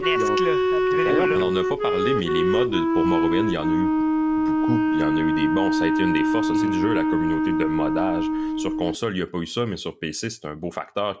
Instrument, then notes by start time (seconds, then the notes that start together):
clarinet
0.00 F#4
1.76 G#4
2.23 F#4
2.68 E4
3.56 D#4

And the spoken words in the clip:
on... on n'en a pas parlé, mais les modes pour Morrowind, il y en a eu beaucoup, il y en a eu des bons. Ça a été une des forces aussi mhm. du jeu, la communauté de modage. Sur console, il n'y a pas eu ça, mais sur PC, c'est un beau facteur